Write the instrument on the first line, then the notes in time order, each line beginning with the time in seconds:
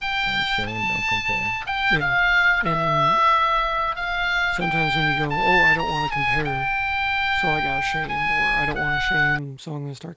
oboe
0.01 G5
0.66 A5
1.66 G5
2.00 F5
2.64 E5
3.95 F5
4.60 G5
5.30 A5
5.78 A#5
6.10 G#5
6.44 G5
8.08 G#5
8.75 F#5